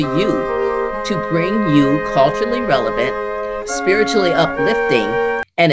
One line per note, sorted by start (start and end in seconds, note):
0.00 0.46 C4
0.00 0.92 G4
0.00 3.64 C5
0.00 3.65 D#5
0.46 0.91 A#3
0.91 3.64 G#3
0.91 4.54 G#4
3.66 4.55 C#4
3.66 5.43 C#5
3.66 4.56 F5
4.54 5.43 A#3
4.54 5.43 A#4
4.54 5.43 G5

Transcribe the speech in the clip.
you to bring you culturally relevant, spiritually uplifting, and